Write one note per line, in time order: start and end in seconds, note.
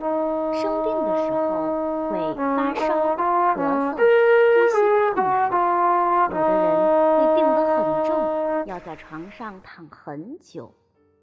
0.00 2.35 D#4
2.35 2.75 C#4
2.79 3.17 D#4
3.17 3.56 F4
3.56 3.95 C#4
3.98 4.73 A#4
4.73 5.12 G#4
5.16 5.51 F#4
5.51 6.30 F4
6.31 8.68 D#4